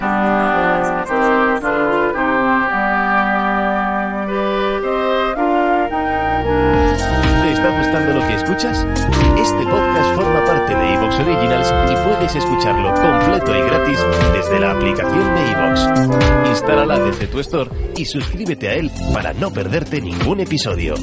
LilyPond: <<
  \new Staff \with { instrumentName = "flute" } { \time 4/4 \tempo 4 = 112 g'2 c''4 b'4 | c''4 d''2.~ | d''4 dis''4 f''4 g''4 | gis''4 g''2.~ |
g''8 gis''8 ais''4 a''4 g''4~ | g''4 f''2 a''4 | g''8 f''8 e''4 d''2 | c''4 e''4 d''4 c''8 d''8 | }
  \new Staff \with { instrumentName = "oboe" } { \time 4/4 d'2 g'4 f'4 | g'1 | b'4 c''4 ais'2~ | ais'1~ |
ais'2 c''4 d''4 | c''1 | d''4 c''2 b'4 | g'2 gis'4 a'8 b'8 | }
  \new Staff \with { instrumentName = "clarinet" } { \time 4/4 b2 c'4 d'8 f'8 | dis'8 c'8 b2. | g'2 f'4 dis'4 | d'4 dis'2.~ |
dis'4 f'2. | e'4 a'2 f'4 | d'4 g'4 a'4 g'8 f'8 | e'4 c'4 d'4 e'8 f'8 | }
  \new Staff \with { instrumentName = "bassoon" } { \time 4/4 g4 f4 dis4 d4 | c4 g2.~ | g4 c'4 d'4 dis'4 | ais4 dis'2.~ |
dis'4 d'4 c'4 ais4 | c'4 f2. | b4 c'4 f4 g4 | c4 c'4 b4 a8 g8 | }
>>